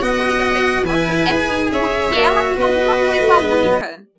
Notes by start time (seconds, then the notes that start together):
0.00 B3 F#4 D#5 F#5
0.82 E3 E4 B4 G#5
1.27 E4 G#4
1.49 D#4
1.72 C#4 C#5 E5
2.13 A#3 F#4
2.55 B3 B4 D#5
3.20 A3
3.39 G#3 B3
3.63 F#3